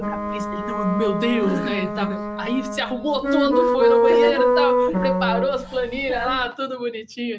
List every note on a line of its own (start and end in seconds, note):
0.00 3.19 G#3
3.21 3.49 C#4
3.49 3.77 B3
3.78 4.34 A#3
4.34 4.90 B3
4.92 5.48 F#3